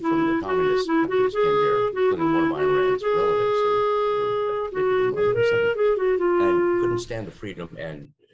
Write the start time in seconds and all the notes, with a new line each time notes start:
0.00 E4
0.45 F#4
0.85 E4
1.07 F#4
1.32 G#4
1.92 F#4
2.15 E4
2.54 F#4
3.00 G#4
4.71 F#4
5.13 G#4
5.34 A#4
5.75 G#4
5.96 F#4
6.18 F4